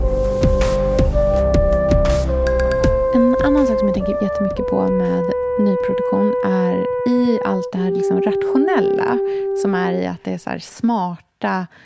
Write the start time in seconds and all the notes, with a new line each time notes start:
0.00 C5
1.12 D5
2.27 C5
3.99 D5
4.56 B4
7.75 G4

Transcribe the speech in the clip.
En annan sak som jag tänker jättemycket på med nyproduktion är i allt det här liksom rationella som är i att det är så smarta